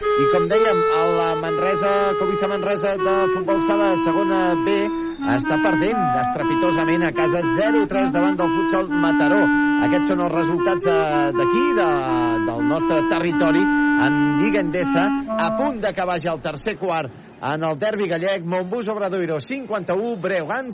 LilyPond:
\new Staff \with { instrumentName = "clarinet" } { \time 4/4 \tempo 4 = 122 gis'4 a'2 gis'4~ | gis'2 fis'4 e'4~ | e'2~ e'8 cis'8 dis'4 | b4 e'4. f'8 e'8 d'8 |
c'8 d'8 e'4 d'2~ | d'4 e'8 f'8 g'8 e'8 f'4~ | f'8 e'4 d'8 e'4 d'4~ | d'2 cis'4 a4 | }